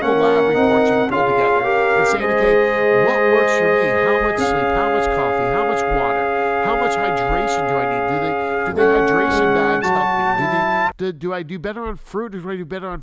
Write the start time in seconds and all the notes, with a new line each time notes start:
0.00 A#3 C#4 A#4 F#5
0.53 C4 D#4
1.07 C#4 F4 G#4 F5
1.63 G4 A#4
2.16 G#3 G#4 C5 D#5
4.37 C#4 C#5 F5
8.73 A3 C#4 F#5
9.30 G#3
9.81 F#3 F#4 A5
10.37 E4